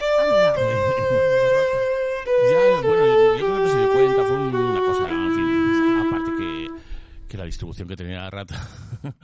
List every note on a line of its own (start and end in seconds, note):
0.00 0.55 D5
0.55 2.25 C5
2.25 2.82 B4
2.82 3.39 A4
3.40 4.52 G4
4.52 5.08 F#4
5.09 6.79 E4